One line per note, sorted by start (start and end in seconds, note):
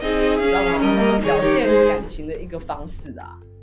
0.00 0.40 C4
0.00 0.41 D#4
0.00 0.81 G#4
0.00 0.38 D#5
0.38 0.80 C#4
0.38 1.00 C#4
0.38 0.79 F5
0.81 1.22 G3
0.81 1.21 A#4
0.81 1.22 D#5
1.00 1.18 A#3
1.18 1.62 D#3
1.18 1.99 D#4
1.18 1.42 G#4
1.18 1.61 C#5
1.42 1.62 G4
1.61 2.02 G#3
1.61 2.06 G#4
1.61 2.01 C5